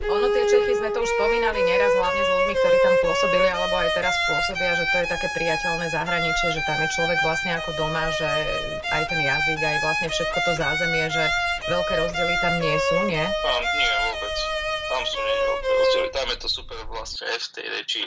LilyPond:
\new Staff \with { instrumentName = "violin" } { \time 4/4 \tempo 4 = 119 gis'2 ais'4 b'4 | cis''4 c''4 cis''4 dis''4 | f''4 g''4 gis''2 | f''4 g''2 dis''4~ |
dis''4. f''8 g''4 gis''4 | dis''8 f''8 fis''4 f''4 dis''4 | f''4 cis''4 dis''4 f''4 | dis''2 cis''4 c''4 | }